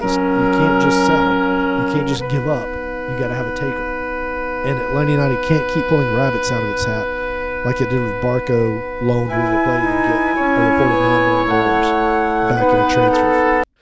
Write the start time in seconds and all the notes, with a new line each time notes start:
0.00 F#3 C#4 A#4 F#5
2.19 B3 D#4 B4
9.27 E4 G#5
9.81 D#4
10.35 C#4 C#5
10.89 B3
11.47 A3 F#5
12.55 B3 D#4 B4
13.11 A4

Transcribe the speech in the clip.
It's, you can't just sell. You can't just give up. You got to have a taker. And Atlanta United can't keep pulling rabbits out of its hat like it did with Barco loaned River Plate and get a reported $9 million back in a transfer fee.